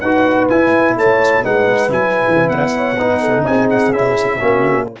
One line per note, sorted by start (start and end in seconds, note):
0.00 0.48 D#4
0.00 0.50 F#4
0.00 0.95 B4
0.00 0.47 F#5
0.49 0.96 E4
0.49 1.44 E4
0.49 0.96 G#5
0.96 1.44 A3
0.96 1.43 C#5
0.96 1.44 A5
1.43 1.90 G#3
1.43 1.89 D#4
1.43 2.73 B4
1.43 1.92 F#5
1.89 2.26 F#3
1.89 2.95 E4
1.89 2.49 G#5
2.27 2.47 E3
2.47 3.42 B3
2.47 3.43 F#5
2.76 2.98 C#5
2.98 3.93 D#4
2.98 3.20 B4
3.20 3.44 A4
3.45 3.91 C4
3.45 4.38 G#4
3.45 3.68 G#5
3.69 3.92 F#5
3.91 4.39 C#4
3.91 4.39 E4
3.91 4.87 E5
4.38 4.88 A#3
4.38 4.86 C#4
4.38 4.86 F#4